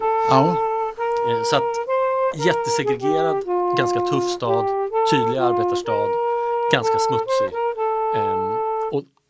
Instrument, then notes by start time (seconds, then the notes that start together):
saxophone
0.00 A4
0.97 A#4
1.86 C5
2.38 A#4
2.83 G#4
2.98 G4
3.43 F4
4.43 G4
4.89 A4
5.35 F4
5.84 A#4
6.79 A4
7.25 C5
7.51 A#4
7.74 A4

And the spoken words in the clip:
Ja. Eh, Så att jättesegregerad, ganska tuff stad, tydlig arbetarstad, ganska smutsig. Och